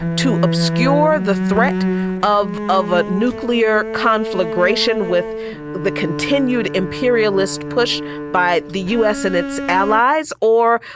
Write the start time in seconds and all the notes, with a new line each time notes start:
0.00 E3
1.10 F#3
2.22 G#3
3.30 A3
5.53 D3
8.90 C#4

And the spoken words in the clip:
to obscure the threat of of a nuclear conflagration with the continued imperialist push by the U.S. and its allies, or